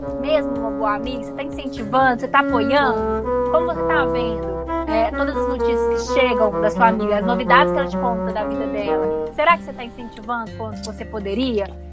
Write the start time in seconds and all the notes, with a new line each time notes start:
0.00 C#3
2.32 C#4
2.80 A3
3.22 B3
3.73 E3
4.66 E4
4.86 D#4
5.11 C#4
5.31 B3
5.57 A#3
6.06 B3
6.50 E3
6.74 F#3
6.97 G#3
7.20 F#3
7.45 F3
7.90 F#3
8.37 C#3
8.84 D#3